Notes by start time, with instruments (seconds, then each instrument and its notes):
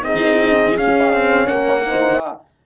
0.00 cello C4, horn D#4 G#4, trumpet D#5
0.75 horn C#4, cello C#4, trumpet F5
1.13 cello C4
1.47 cello A#3, horn A#4, trumpet F#5
1.83 horn D#4 C5